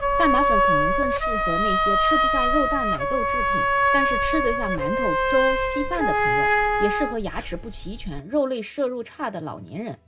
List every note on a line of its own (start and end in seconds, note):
0.00 1.19 C#5
1.19 2.98 D#5
2.98 4.78 C#5
4.79 5.99 C5
5.99 7.19 G#4